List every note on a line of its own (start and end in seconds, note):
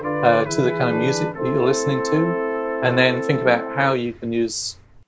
0.00 0.44 D3
0.00 0.46 F4
0.00 0.44 B4
0.00 0.45 D5
0.44 1.32 E3
0.44 0.90 E4
0.44 1.32 G#4
0.44 1.33 B4
0.90 1.34 D4
1.34 4.00 A3
1.34 3.99 C4
1.34 4.03 E4
1.34 3.99 A4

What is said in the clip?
uh, to the kind of music that you're listening to. And then think about how you can use